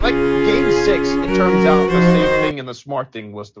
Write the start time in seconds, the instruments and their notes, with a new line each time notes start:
0.00 cello C#3, viola C#4, violin F4 G#4
1.26 cello F#3, violin F#4 A#4
1.87 cello F3, viola D#4, violin C5
2.24 cello D#3